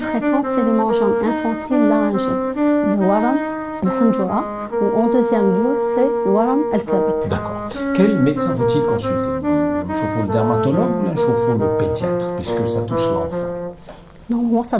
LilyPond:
\new Staff \with { instrumentName = "bassoon" } { \time 4/4 \tempo 4 = 140 dis'8 d'8 c'4 ais4 dis'4 | d'4 c'4 d'4 dis'4~ | dis'4 c'4 gis4 ais4~ | ais1 |
dis4 gis4 cis'4. c'8 | ais4 c'4 d'4 dis'4 | a4 f4 ais4 dis4 | f4 ais,4 e4 f4 | }